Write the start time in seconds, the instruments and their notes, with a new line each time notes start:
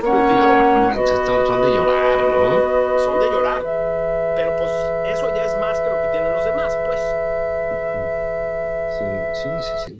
0.00 bassoon A#3, clarinet C#4, oboe C#5, flute F#5
0.93 bassoon B3, clarinet F#4, oboe B4, flute D#5
3.60 bassoon E3, clarinet G#4, flute E5